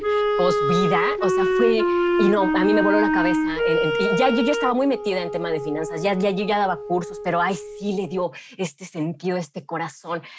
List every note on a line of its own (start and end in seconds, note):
0.00 1.18 G#4
1.18 1.75 F#4
1.75 2.34 F4
2.36 3.54 D#4
3.55 4.72 A#4
4.72 8.23 G#4